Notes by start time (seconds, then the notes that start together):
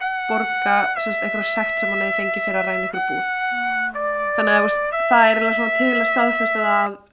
0.00 F#5
0.96 E5
2.93 F#5
3.94 D5
4.91 E5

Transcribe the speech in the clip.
borga eitthvað sekt sem hann hefði fengið fyrir að ræna ykkur búð. Þannig að það er til að staðfesta það að